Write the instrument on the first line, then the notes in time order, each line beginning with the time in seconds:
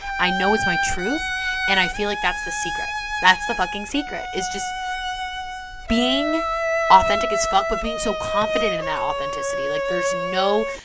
violin
0.00 G5
0.98 F#5
1.93 G#5
3.93 F#5
5.87 E5
7.84 D#5
8.80 C#5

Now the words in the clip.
I know it's my truth and I feel like that's the secret. That's the fucking secret. Is just being authentic as fuck, but being so confident in that authenticity. Like there's no